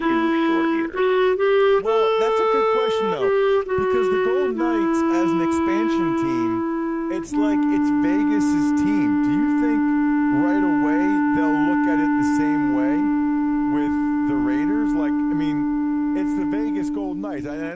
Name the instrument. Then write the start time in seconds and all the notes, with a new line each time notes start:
clarinet
0.00 E4
0.93 F#4
1.36 G4
1.83 A4
3.18 G4
3.65 F#4
4.53 E4
7.28 D4